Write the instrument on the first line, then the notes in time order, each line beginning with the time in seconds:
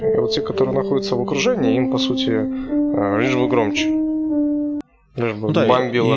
tuba
0.00 A3
0.53 G3
1.59 C4
2.68 D4
3.75 D#4
4.29 D4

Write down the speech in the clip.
И вот те, которые находятся в окружении, им, по сути, э, лишь бы громче. Лишь бы ну, да, бомбило.